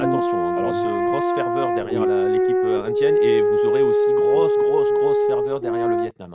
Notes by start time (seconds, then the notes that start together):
0.00 F4
1.87 F#4
2.83 G#4
5.61 F4